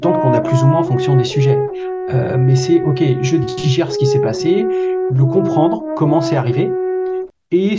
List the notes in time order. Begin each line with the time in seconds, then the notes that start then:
0.02 D#4
0.43 E4
0.86 F#4
1.30 G#4
1.69 F#4
3.86 G#4
4.29 F#4
5.16 E4
5.79 D#4
5.98 E4
6.41 F#4